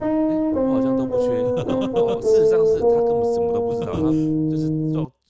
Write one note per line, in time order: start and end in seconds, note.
0.00 0.54 D#4
0.54 1.10 C4
1.10 1.66 B3
1.67 1.93 C4
1.93 2.21 A#3
2.23 2.79 A3
2.80 3.92 A#3
3.93 5.05 D#3